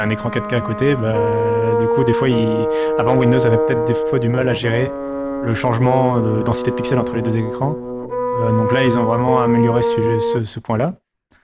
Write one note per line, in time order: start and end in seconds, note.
0.00 1.12 G#3
1.12 2.27 A#3
2.28 4.58 D#3
4.62 5.77 C#3
5.77 8.08 B2
8.08 9.24 B3
9.25 10.39 A#3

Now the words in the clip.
un écran 4K à côté. Bah, du coup, des fois, avant Windows avait peut-être des fois du mal à gérer le changement de densité de pixels entre les deux écrans. Euh, donc là, ils ont vraiment amélioré ce, ce point-là.